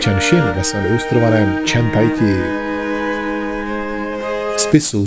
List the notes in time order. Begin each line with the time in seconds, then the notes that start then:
0.00 A#3 D4 A#4 F5
0.54 D#4 G5
1.66 D#3 A#5
2.16 G#3 B4 G#5
3.66 C5
4.20 G#4 D#5